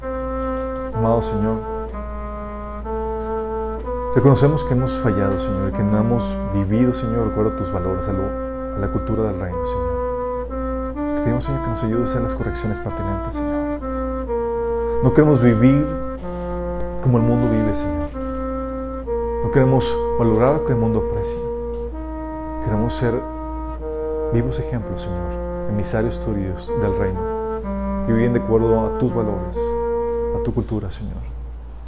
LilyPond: \new Staff \with { instrumentName = "bassoon" } { \time 4/4 \tempo 4 = 63 c'4 a4 gis4 a4 | b4 c'4 g4 c'4~ | c'2 b4 c'8 d'8 | e'8 c'8 f'8 e'8 d'8 c'8 ais4 |
c'4 f4 d'4 c'4 | ais2. dis'4~ | dis'4 dis4 f2 | ais8 a8 g4 a8 f8 ais4 | }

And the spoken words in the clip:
Amado Señor, reconocemos que hemos fallado, Señor, y que no hemos vivido, Señor, recuerdo tus valores, a, lo, a la cultura del reino, Señor pedimos, Señor, que nos ayude a hacer las correcciones pertinentes, Señor. No queremos vivir como el mundo vive, Señor. No queremos valorar lo que el mundo aprecia. Queremos ser vivos ejemplos, Señor, emisarios tuyos del reino, que viven de acuerdo a tus valores, a tu cultura, Señor.